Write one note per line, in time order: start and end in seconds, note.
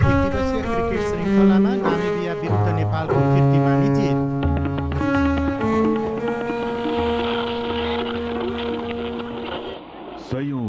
0.02 0.31 C#4
0.31 0.62 C4
0.64 0.94 A#3
0.94 1.23 G#3
1.23 1.85 G3
1.87 2.47 G#3
2.47 3.09 G#2
3.11 4.97 C#3
4.98 5.59 C#4
5.59 6.18 A3
6.18 9.74 A#3